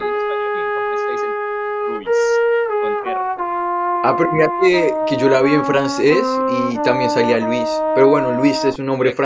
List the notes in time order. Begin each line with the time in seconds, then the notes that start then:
0.00 G#4
2.06 A#4
2.69 G#4
3.04 F#4
3.38 F4
4.71 D#4
5.38 C#4
6.08 C4
6.73 D4
7.39 D#4